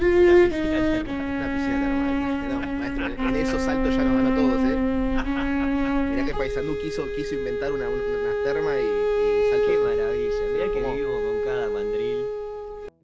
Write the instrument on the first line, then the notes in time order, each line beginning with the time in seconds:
viola
0.00 F4
0.50 D#4
1.06 C#4
3.16 C4
5.24 C#4
6.32 G#4